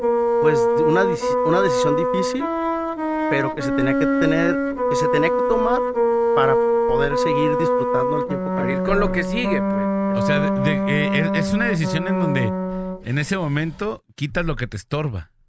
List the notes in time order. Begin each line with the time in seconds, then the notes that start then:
0.00 A#3
1.19 B3
2.39 E4
2.96 D#4
3.57 C#4
4.75 B3
5.94 A#3
7.08 B3
8.27 F#3
9.42 G3
11.81 F#3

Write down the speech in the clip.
pues una, una decisión difícil, pero que se tenía que tener, que se tenía que tomar para poder seguir disfrutando el tiempo que Para ir con lo que sigue, pues. O sea, de- de- eh, es, es una decisión en donde en ese momento quitas lo que te estorba.